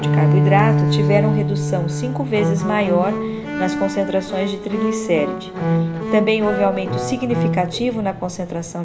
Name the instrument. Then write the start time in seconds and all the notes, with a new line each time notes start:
double bass
0.00 D3
2.37 E3
2.59 F#3
2.83 G3
3.01 A3
3.43 D4
4.28 G#3
4.73 A3
5.15 F#3
5.59 E3
5.99 A3
6.44 B3
6.89 B2
7.30 E3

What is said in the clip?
de carboidrato tiveram redução cinco vezes maior nas concentrações de triglicéride, também houve aumento significativo na concentração